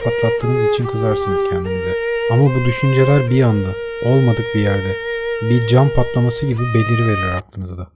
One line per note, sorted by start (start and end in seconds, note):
0.00 0.40 A#4
0.40 0.81 G#4
0.83 1.64 G4
1.64 2.45 A#4
2.45 3.27 C5
3.27 6.56 A#4
6.57 7.39 D#5